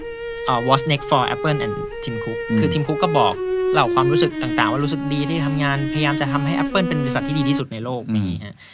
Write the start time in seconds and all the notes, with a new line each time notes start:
0.00 A#4
0.97 G#4
1.91 A#4
2.85 G#4
3.35 F#4
3.84 F4
4.30 D#4
4.81 C#4
5.75 D#4
6.23 C#4
6.70 B3
7.17 C#4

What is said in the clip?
เอ่อ what's next for Apple and Tim Cook อืมคือทีมคุกก็บอก เล่าความรู้สึกต่าง ๆ ว่ารู้สึกดีที่ทำงานพยายามจะทำให้ Apple เป็นบริษัทที่ดีที่สุดในโลกนี้ฮะ